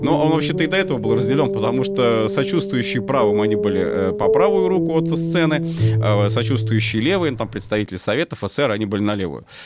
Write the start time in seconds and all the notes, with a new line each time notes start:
0.00 D3
0.52 F#3
1.03 G3
3.15 G#3
4.21 A3
4.72 E3
5.78 A2